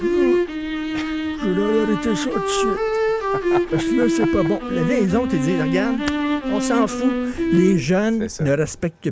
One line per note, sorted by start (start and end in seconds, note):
0.00 0.46 F4
0.47 1.38 D#4
1.38 2.30 D4
2.31 2.76 G4
2.76 3.20 A4
3.20 3.42 G4
3.42 3.65 F4
3.70 4.60 E4
4.60 5.05 B3
5.08 5.98 C4
5.98 6.41 D4
6.41 6.86 C4
6.87 7.33 B3
7.37 7.83 E4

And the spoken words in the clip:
Euh, je vais arrêter ça tout de suite. Parce que là, c'est pas bon. Là, les autres, ils disent, regarde, on s'en fout. Les jeunes ne respectent